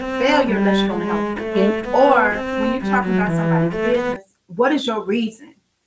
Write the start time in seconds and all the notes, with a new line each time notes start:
0.00 C4
0.47 G3
0.90 G#3
1.38 A3
1.84 B3
2.34 C4
2.81 G3
3.03 F#3
3.27 E3
3.71 A3
3.95 B3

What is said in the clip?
failure unless you're going to help them. Yep. Or when you're talking about somebody's business, what is your reason?